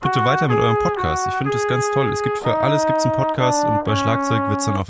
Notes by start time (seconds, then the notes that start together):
0.02 F#4
0.49 G#4
0.97 F#4
1.45 G#4
2.43 D#4
3.38 D4
3.84 C#4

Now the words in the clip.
bitte weiter mit eurem Podcast. Ich finde das ganz toll. Es gibt für alles gibt's einen Podcast und bei Schlagzeug wird's dann auf